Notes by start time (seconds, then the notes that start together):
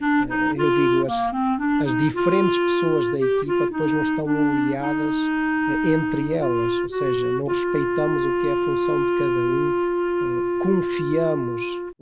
0.00 D4
0.27 D#4
0.56 F4
1.06 A#3
1.32 C4
1.58 D4
1.84 D#4
2.13 F4
3.18 G4
3.46 F4
3.70 D#4
4.23 D4
4.79 D#4
6.38 F4
6.88 F#4
7.46 F4